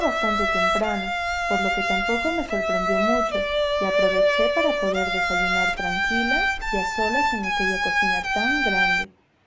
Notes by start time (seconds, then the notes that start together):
0.00 E5
0.83 F5
2.49 E5
3.31 D5
4.94 F5
5.76 G5
6.61 A5
7.43 G#5
8.23 G5